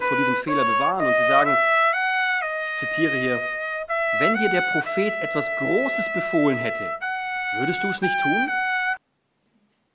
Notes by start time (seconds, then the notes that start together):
0.00 B4
0.47 C#5
0.99 D#5
1.45 E5
1.93 F#5
2.41 D#5
3.88 E5
4.34 F#5
4.85 E5
7.01 F#5
8.01 G5
8.47 F#5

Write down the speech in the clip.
vor diesem Fehler bewahren und sie sagen, ich zitiere hier, wenn dir der Prophet etwas Großes befohlen hätte, würdest du es nicht tun?